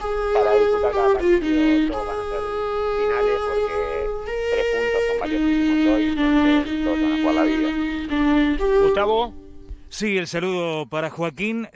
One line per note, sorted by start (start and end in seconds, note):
0.00 0.93 G#4
0.93 1.16 G4
1.20 1.41 F4
1.41 1.89 D#4
1.93 4.27 G#4
4.27 5.22 A#4
5.24 6.16 D#4
6.16 6.64 D4
6.65 8.08 D#4
8.09 8.57 D4
8.59 9.06 G4